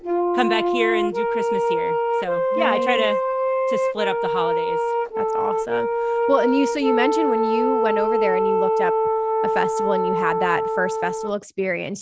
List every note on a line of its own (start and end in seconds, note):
0.00 1.12 F4
1.12 2.25 A#4
2.26 3.94 C5
3.94 5.07 A#4
5.10 5.66 A4
5.66 6.78 A#4
6.78 11.31 A4